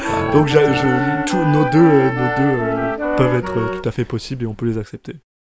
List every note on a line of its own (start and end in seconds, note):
0.00 0.47 A3
0.00 0.42 E4
0.00 0.42 C#5
0.00 0.24 A5
0.26 0.47 G5
0.42 1.72 D4
0.42 0.87 D4
0.42 1.27 A4
0.42 1.28 F#5
0.87 1.28 C#4
1.28 1.70 B3
1.28 1.71 B4
1.28 2.12 G5
1.71 2.13 C#4
1.71 2.13 E4
1.71 2.75 A4
2.13 2.55 D4
2.13 2.56 D4
2.13 2.56 F#5
2.56 2.98 A3
2.56 2.95 C#4
2.56 2.97 E5
2.75 2.96 G4
2.95 3.40 B3
2.95 3.37 D4
2.95 3.20 F#4
2.95 3.40 D5
3.20 3.41 G#4
3.40 3.82 F#3
3.40 3.83 F#4
3.40 3.84 A#4
3.40 3.83 C#5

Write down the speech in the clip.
bah, donc écoute, je, tous nos deux, euh, nos deux euh, peuvent être euh, tout à fait possibles et on peut les accepter.